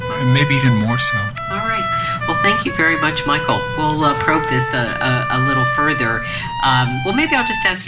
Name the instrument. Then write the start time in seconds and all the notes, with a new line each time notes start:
oboe
0.00 B4
0.87 D5
1.35 E5
2.20 D5
2.66 C#5
3.08 B4
3.99 A4
4.85 D5
6.41 A#5
6.85 G5
7.27 A5